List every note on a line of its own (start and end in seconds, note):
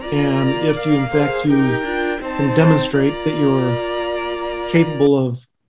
0.00 1.47 A#3
0.00 0.75 F4
0.00 1.09 D5
0.00 0.72 A#5
0.75 1.11 A#4
0.75 1.48 F5
1.10 1.47 G#4
1.10 1.46 C5
1.47 1.82 D#4
1.47 1.84 G4
1.47 2.20 A#4
1.47 2.21 G5
1.82 2.18 D4
1.82 2.19 F4
2.19 2.91 C4
2.19 2.91 D#4
2.19 2.93 C5
2.19 2.92 A5
2.91 5.07 A#3
2.91 5.07 F4
2.91 5.07 D5
2.91 5.07 A#5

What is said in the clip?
And if you, in fact, you can demonstrate that you're capable of